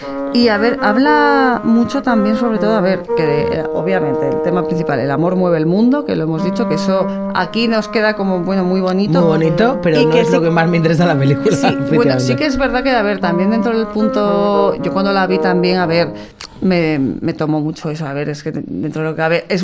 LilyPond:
\new Staff \with { instrumentName = "bassoon" } { \time 4/4 \tempo 4 = 118 cis4 cis'8 c'8 ais4 gis4 | c'4 f4 ais4 dis4~ | dis1~ | dis8 g2 gis4.~ |
gis2 g8 f4 ais8~ | ais8 gis4 cis'2~ cis'8~ | cis'2 g4 gis8 c'8 | f8 dis8 cis4 dis4 gis,4 | }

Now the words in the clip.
Y a ver, habla mucho también sobre todo, a ver, que eh, obviamente el tema principal, el amor mueve el mundo, que lo hemos dicho, que eso aquí nos queda como, bueno, muy bonito. Muy bonito, pero Y no es sí- lo que más me interesa la película. Sí, bueno, sí que es verdad que, a ver, también dentro del punto, yo cuando la vi también, a ver, me, me tomó mucho eso, a ver, es que dentro de lo que cabe, es